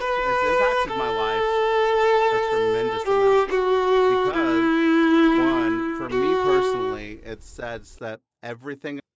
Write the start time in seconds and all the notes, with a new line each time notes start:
0.00 B4
0.88 A4
3.05 G4
3.50 F#4
4.34 E4
6.11 F#4